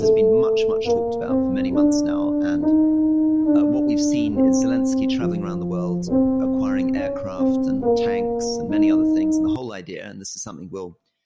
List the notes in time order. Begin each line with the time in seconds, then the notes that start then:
0.00 A3
0.85 A#3
1.28 C4
1.74 D4
2.62 D#4
3.45 D4
4.35 C4
5.20 F3
6.10 C4
6.96 C#4
7.38 C4
7.82 A#3
8.69 D#4